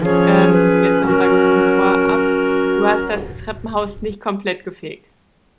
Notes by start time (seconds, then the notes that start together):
0.00 F3 C#4 G#4 C#5
0.52 B4
1.03 F#3 F#4 A#4